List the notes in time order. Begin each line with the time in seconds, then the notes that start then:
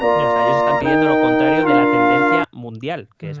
0.00 A#3 F4 D5 A#5
0.81 D#4 A#4 G5
1.62 D4 F4 F5